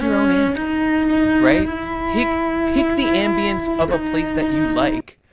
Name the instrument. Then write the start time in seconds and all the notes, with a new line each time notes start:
cello
0.00 C#4
0.55 D#4
1.65 E4
3.90 D#4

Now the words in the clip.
your own ambient, right? Pick pick the ambience of a place that you like